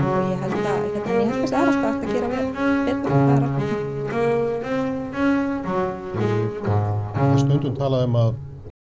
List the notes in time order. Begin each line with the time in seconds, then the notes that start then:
0.00 F#3
0.54 G#3
1.05 A#3
1.28 C4
1.52 C#4
2.05 G#3
2.31 C4
2.54 C#4
3.08 C#3
3.58 G#3
4.11 A#3
4.62 C4
5.13 C#4
5.64 F#3
6.19 G#3
6.65 G#2
7.16 C#3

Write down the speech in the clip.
og ég held að, hérna, en ég held að það er alltaf að gera betur, það er alveg Það er stundum talað um að